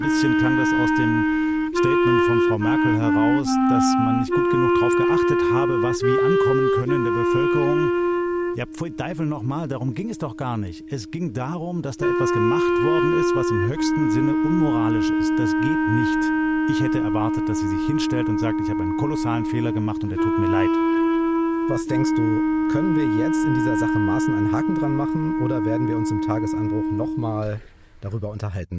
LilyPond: \new Staff \with { instrumentName = "clarinet" } { \time 4/4 \tempo 4 = 70 dis'2 f'4 dis'8 d'8 | c'4 f'2 g'4 | f'2 dis'2~ | dis'2 f'2 |
dis'1~ | dis'2.~ dis'8 e'8~ | e'4. dis'2~ dis'8~ | dis'1 | }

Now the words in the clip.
bisschen klang das aus dem Statement von Frau Merkel heraus, dass man nicht gut genug darauf geachtet habe, was wie ankommen könne in der Bevölkerung. Ja, pfui Teufel nochmal, darum ging es doch gar nicht. Es ging darum, dass da etwas gemacht worden ist, was im höchsten Sinne unmoralisch ist. Das geht nicht Ich hätte erwartet, dass sie sich hinstellt und sagt, ich habe einen kolossalen Fehler gemacht und er tut mir leid. Was denkst du, können wir jetzt in dieser Sache Maaßen einen Haken dran machen oder werden wir uns im Tagesanbruch nochmal darüber unterhalten